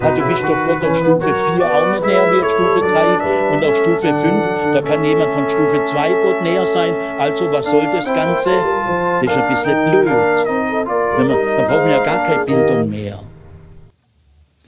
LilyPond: <<
  \new Staff \with { instrumentName = "trumpet" } { \time 4/4 \tempo 4 = 149 b'2. cis''4 | d''4 e''4 cis''4 d''4 | e''2 fis''2 | e''1~ |
e''2. f''4 | g''4 a''2 f''4 | g''4 f''4 dis''4 d''4 | dis''4 f''2 dis''4 | }
  \new Staff \with { instrumentName = "horn" } { \time 4/4 fis'2 b'4 ais'4 | b'2 a'2 | b'4 a'2.~ | a'1~ |
a'1 | c''4. ais'8 c''4 ais'4~ | ais'2~ ais'8 a'8 ais'4~ | ais'4 c''4 ais'8 gis'8 g'4 | }
  \new Staff \with { instrumentName = "trombone" } { \time 4/4 dis'8 e'8 fis'4 cis'8 b8 fis'4~ | fis'4 e'2 d'4~ | d'4 cis'4 d'2 | cis'1~ |
cis'2. d'4 | e'4 f'2 d'4 | dis'4 d'4 dis'4 f'4 | dis'2 d'4 ais4 | }
  \new Staff \with { instrumentName = "tuba" } { \time 4/4 b,8 cis8 dis4 e4 fis4 | b4 gis4 a8 g8 fis4 | g4 a4 d8 e8 fis8 d8 | a1~ |
a2. d'4 | c'8 ais8 a8 g8 f4 ais4 | dis4 ais4 c'4 ais8 gis8 | g4 gis4 ais4 dis4 | }
>>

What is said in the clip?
du bist doch Gott auf Stufe 4 auch nicht näher wie auf Stufe 3 und auf Stufe 5, da kann jemand von Stufe 2 Gott näher sein, also was soll das Ganze? Das ist ein bisschen blöd. Wenn man, dann brauchen wir ja gar keine Bildung mehr.